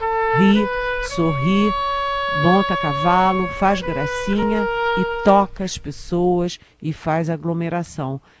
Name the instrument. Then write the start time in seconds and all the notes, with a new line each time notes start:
oboe
0.00 A4
0.54 B4
1.09 C#5
3.81 B4
4.37 A#4